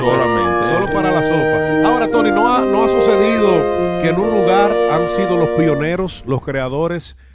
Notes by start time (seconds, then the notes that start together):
0.00 A#3 F4 D5 A#5
0.43 G#5
0.84 D#3 D#4 A#4 G5
1.68 D#4
2.10 D4 F4 F5
2.51 C4 G4 C5 D#5
2.93 A#3
3.33 G#3 F4
3.76 F3
4.18 A#3 A#4 D5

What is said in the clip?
o sea, Solamente. solo para la sopa. Ahora, Tony, ¿no ha, ¿no ha sucedido que en un lugar han sido los pioneros, los creadores,